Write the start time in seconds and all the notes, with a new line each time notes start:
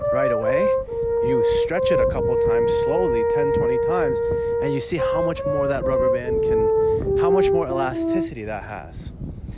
0.00 D5
0.42 C5
0.87 A#4
1.73 C5
2.14 A#4
4.95 C5
5.35 C#5
5.80 C5
6.23 A4
7.02 G4
7.68 F4
7.90 E4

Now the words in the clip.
right away? you stretch it a couple times slowly 10 20 times and you see how much more that rubber band can how much more elasticity that has